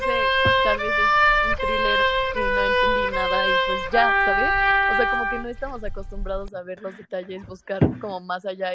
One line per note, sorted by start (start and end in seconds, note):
0.00 0.78 C5
0.78 1.55 D5
1.58 2.34 C5
2.34 3.11 B4
3.11 3.89 C5
3.92 5.48 G4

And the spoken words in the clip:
sé, tal vez es un thriller y no entendí nada y pues ya, ¿sabes? O sea, como que no estamos acostumbrados a ver los detalles, buscar como más allá